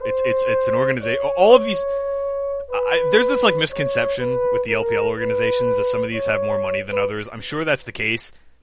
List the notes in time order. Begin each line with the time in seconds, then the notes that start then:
0.00 C5
1.00 C#5
2.68 B4
3.70 C#5
4.18 B4
4.67 A#4
5.16 B4
6.11 C#5
6.89 B4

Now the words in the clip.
It's it's it's an organization. All of these. I, there's this like misconception with the LPL organizations that some of these have more money than others. I'm sure that's the case.